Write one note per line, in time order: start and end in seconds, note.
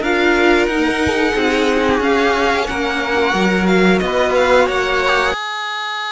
0.00 0.67 D4
0.00 0.70 F4
0.00 1.33 A#4
0.00 0.66 F5
0.66 1.33 D#4
0.66 2.01 D#4
0.66 1.99 F#5
1.34 1.99 C4
1.34 2.67 G#4
1.99 2.66 C#4
1.99 3.34 C#4
1.99 2.66 F5
2.66 3.33 A#3
2.66 4.01 A#4
2.66 3.66 F#5
3.33 4.00 F#3
3.33 5.34 F#4
3.66 3.98 F5
3.98 4.68 B3
3.98 4.31 D#5
4.05 4.66 B4
4.34 4.68 F5
4.66 5.34 A#3
4.66 5.32 C#5
4.66 5.34 F#5